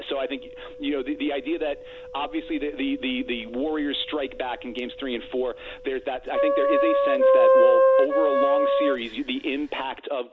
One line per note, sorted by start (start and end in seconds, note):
0.00 6.27 B4
6.31 7.17 C#5
7.17 8.06 C5
8.06 8.96 C#5